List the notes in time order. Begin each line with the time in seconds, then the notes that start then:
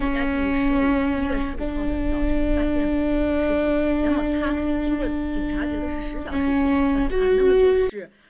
0.00 C#4
1.58 D4
6.30 C#4
7.11 F#4